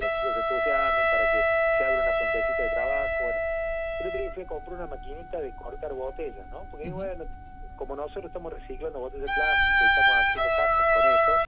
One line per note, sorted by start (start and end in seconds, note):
0.00 4.36 E5
4.36 9.26 F#5
9.26 10.35 G5
10.37 11.45 E5